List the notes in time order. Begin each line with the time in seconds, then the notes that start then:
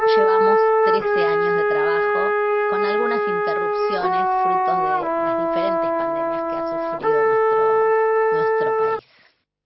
0.00 A4
1.01 G#4
4.02 F#4
5.01 E4
7.02 A4